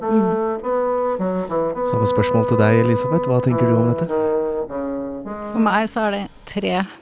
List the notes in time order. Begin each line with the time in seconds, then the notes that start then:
0.00 A3
0.62 B3
1.18 F#3
1.48 E3
1.73 B3
3.49 E3
4.07 D#3
4.68 C#3
5.24 G#3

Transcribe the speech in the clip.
Mm. Samme spørsmål til deg, Elisabeth. Hva tenker du om dette? For meg så er det tre